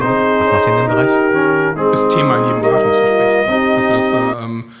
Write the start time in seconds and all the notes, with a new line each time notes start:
0.00 C4 D#4 G#4 C5
0.44 C#4
0.87 D#4 G4 A#4
1.30 D#3 C#4
1.73 G#3 C4 D#4 G#4
2.59 G3 A#3 D#5
3.05 F4
3.47 C4 D#4 G4